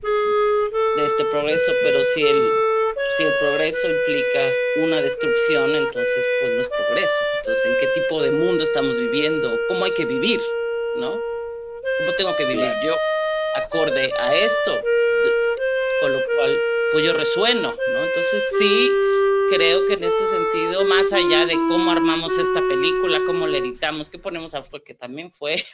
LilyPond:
\new Staff \with { instrumentName = "clarinet" } { \time 4/4 \tempo 4 = 81 gis'4 a'4 b'4 a'4 | cis''4 b'2 ais'4 | b'4 d''4 c''4 ais'4~ | ais'1 |
c''8 d''8 dis''4. d''16 c''16 d''4 | ais'4 c''4 ais'2 | c''4 g'2 a'4 | g'8 f'8 e'4 fis'2 | }